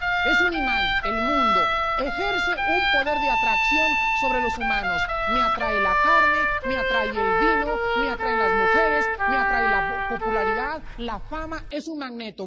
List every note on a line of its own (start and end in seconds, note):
0.00 0.51 F5
0.53 1.02 G5
1.02 2.04 E5
2.05 2.56 F5
2.57 3.05 G5
3.05 4.58 A5
4.59 4.82 G5
4.82 5.07 F5
5.07 5.58 E5
5.59 6.60 D5
6.62 7.13 C5
7.14 7.65 A4
7.66 8.17 A#4
8.19 9.18 A4
9.18 10.19 G4
10.20 10.71 A4